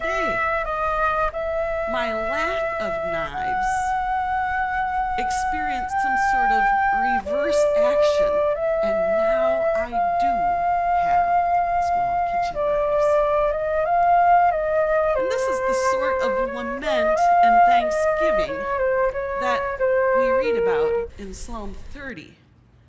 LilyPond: \new Staff \with { instrumentName = "flute" } { \time 4/4 \tempo 4 = 91 e''4 dis''4 e''2~ | e''4 fis''2.~ | fis''4 g''2 d''4~ | d''4 e''2 f''4~ |
f''2. d''4~ | d''8 dis''8 f''4 dis''4 c''4~ | c''4 cis''8 dis''8 f''4 dis''4 | cis''8 c''8 cis''4 c''4 ais'4 | }